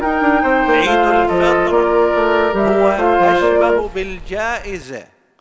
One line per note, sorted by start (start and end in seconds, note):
0.00 0.85 D#4
0.00 0.21 D#4
0.00 0.42 A#4
0.00 0.85 G5
0.21 0.42 D4
0.42 0.64 C4
0.42 1.26 C5
0.66 0.85 A#3
0.85 1.27 A3
0.85 2.51 F4
0.85 1.27 F5
1.28 1.69 F3
1.28 1.70 A4
1.28 1.70 D#5
1.69 2.11 A#3
1.69 2.97 A#4
1.69 2.55 D5
2.15 2.53 A3
2.51 2.95 G3
2.51 2.93 G4
2.51 2.98 E5
2.96 3.17 A3
2.96 3.81 F4
2.96 3.59 C5
2.96 3.40 F5
3.18 3.39 F3
3.40 3.82 A#3
3.40 3.82 D5
3.59 3.80 A#4